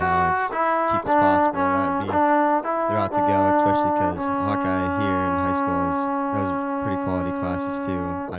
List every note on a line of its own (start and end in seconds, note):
0.00 0.50 F#4
0.52 1.04 E4
1.06 1.53 D4
1.53 2.06 C#4
2.12 2.63 D4
2.63 3.11 E4
3.11 4.15 D4
4.15 8.32 C#4